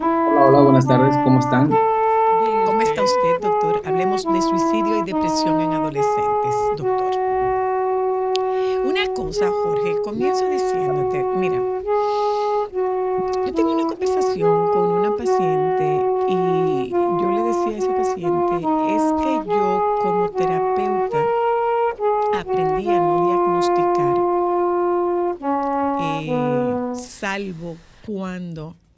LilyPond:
\new Staff \with { instrumentName = "saxophone" } { \time 4/4 \tempo 4 = 71 e'4 d'4 a'4. b'8 | gis'8 fis'8 e'4 dis'4 gis'4 | fis'2. gis'4 | fis'2 gis'4 fis'4 |
e'8 fis'8 gis'4 fis'2 | f'4 fis'8 f'8 dis'4 gis'4 | fis'4 ais'4 gis'8 fis'8 f'4~ | f'2 cis'4 b4 | }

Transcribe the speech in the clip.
Hola, hola, buenas tardes, ¿cómo están? Bien, ¿Cómo está usted, doctor? Hablemos de suicidio y depresión en adolescentes, doctor. Una cosa, Jorge, comienzo diciéndote, mira, yo tenía una conversación con una paciente y yo le decía a esa paciente, es que yo como terapeuta aprendí a no diagnosticar, eh, salvo cuando